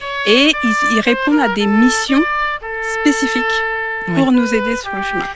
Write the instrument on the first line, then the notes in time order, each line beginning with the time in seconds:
oboe
0.00 C#5
0.52 D5
1.04 C5
1.30 A#4
1.59 A4
2.08 D5
2.61 A4
4.32 B4
4.84 G4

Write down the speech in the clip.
Et il, il répond à des missions spécifiques Oui. pour nous aider sur le chemin.